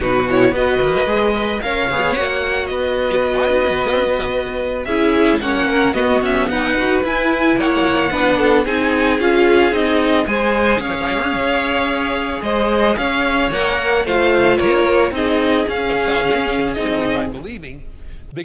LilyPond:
<<
  \new Staff \with { instrumentName = "violin" } { \time 4/4 \tempo 4 = 111 b'8 cis''8 dis''2 f''4 | fis''4 dis''2.~ | dis''4 e''4 fis''4 dis''8 e''8 | fis''4 gis''4 fis''2 |
gis''4 f''4 dis''4 gis''4 | f''2. dis''4 | f''4 fis''4 f''4 cis''4 | dis''4 f''2 dis''4 | }
  \new Staff \with { instrumentName = "violin" } { \time 4/4 fis'4 b'4. dis''8 cis''4~ | cis''4 b'2.~ | b'4 gis'4 cis''8 ais'8 fis'4 | b'2 cis''4 b'8 a'8 |
gis'2. c''4 | cis''2. c''4 | cis''2 c''4 ais'4 | gis'1 | }
  \new Staff \with { instrumentName = "viola" } { \time 4/4 dis'8 e'8 fis'4 gis'8 b'8 ais'8 gis'8 | fis'1~ | fis'4 e'4 cis'4 b4~ | b8 fis'8 e'2 d'4 |
dis'4 f'4 dis'4 gis'4~ | gis'1~ | gis'4 ais'4 f'2 | dis'4 cis'2 dis'4 | }
  \new Staff \with { instrumentName = "cello" } { \time 4/4 b,4 b8 ais8 gis4 cis'8 b8 | ais4 b2.~ | b4 cis'4 ais4 b8 cis'8 | dis'4 e'4 ais4 b4 |
c'4 cis'4 c'4 gis4 | cis'2. gis4 | cis'4 ais4 a4 ais4 | c'4 cis'2 c'4 | }
>>